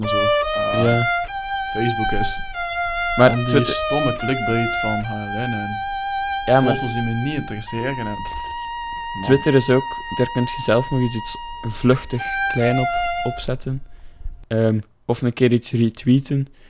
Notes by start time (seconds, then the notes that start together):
0.03 D5
0.42 D#5
0.84 F5
1.27 G5
2.53 F5
3.34 D#5
4.18 F5
5.03 G5
7.66 A#5
12.18 G5
12.60 F5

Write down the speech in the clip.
en zo. Ah, ja. Facebook is Maar die Twitter... stomme clickbait van HLN en Ja, maar foto's die me niet interesseren. En, man. Twitter is ook... Daar kun je zelf nog iets, iets vluchtig klein op opzetten. Ehm, of een keer iets retweeten.